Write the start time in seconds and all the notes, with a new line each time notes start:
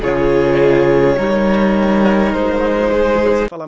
0.00 C#3 F4 G#4 C#5
1.16 G3 D#4 A#4
2.32 G#3 C5
2.91 G#4